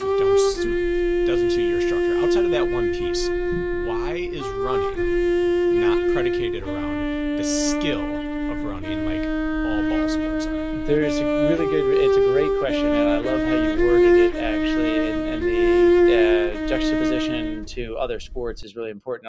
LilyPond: \new Staff \with { instrumentName = "viola" } { \time 4/4 \tempo 4 = 109 g'4 f'2.~ | f'1 | g'4 f'2. | d'1 |
dis'1 | d'4 g'2 d'4 | dis'4 f'4 dis'2 | f'2 dis'2 | }